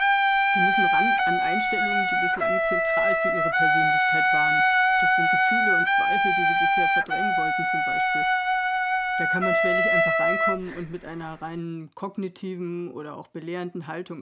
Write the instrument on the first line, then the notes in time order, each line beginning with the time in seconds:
trumpet
0.00 G5
1.18 F#5
2.39 E5
3.52 F#5
5.86 G5
7.09 F#5
9.41 E5